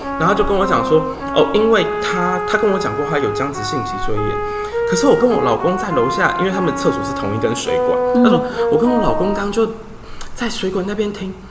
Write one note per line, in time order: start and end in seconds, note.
0.00 0.57 C#4
0.57 1.16 C4
1.19 1.76 C#4
1.76 3.53 G#4
3.53 4.12 F#4
4.16 4.71 G#4
4.71 5.29 A#4
5.29 5.58 G#4
5.59 5.88 F#4
5.89 6.48 F4
6.49 7.64 C#4
7.64 8.52 B3
8.55 8.84 A#3
8.85 9.44 D#4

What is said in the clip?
然后就跟我讲说，哦，因为他他跟我讲过他有这样子性脊椎炎，可是我跟我老公在楼下，因为他们厕所是同一根水管，嗯他说我跟我老公刚就在水管那边听，